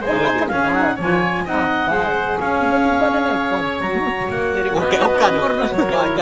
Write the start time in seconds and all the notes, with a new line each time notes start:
0.00 G#3 D#4 C5 G#5
0.47 C#4 G#4 F5
0.73 D#4 F#5
0.95 F3 F4 C#5 G#5
1.44 C4 D#4 D#5 F#5
1.89 G#3 G#4 C5
2.39 C#4 C#5 F5
3.58 C#5
3.80 F#3 F#4 A#5
4.29 A#3 F#5
4.78 B3 B4 D#5
5.71 F#3 C#5
5.77 A#4
5.96 E4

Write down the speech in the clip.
Nggak Waduh. kenal Ah. apa-apa ya kan. Tiba-tiba ada nelpon. Dari Oke, mana oke dapat dong. nomor? Oke.